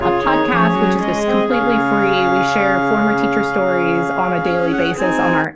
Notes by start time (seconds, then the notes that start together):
0.00 C#3 F4 G#4 C#5
0.23 D#3 D#4
0.48 F3 C#4
0.73 F#3
1.00 G#3 D#5
1.24 C4
1.48 C#3 C#4 F5
4.45 C#4
4.71 F#5
4.96 C4 D#4 G#5